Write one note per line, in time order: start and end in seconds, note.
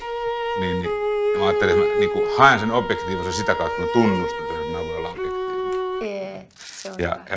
0.00 0.83 A#4
0.83 2.53 G#4
2.53 5.14 A#4
5.17 6.04 F#4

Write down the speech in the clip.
Niin, niin mä ajattelin, että mä niin kuin, haen sen objektiivisuuden sitä kautta, kun mä tunnustan sen, että mä voin olla objektiivinen. Jee, se on Ja, hyvä.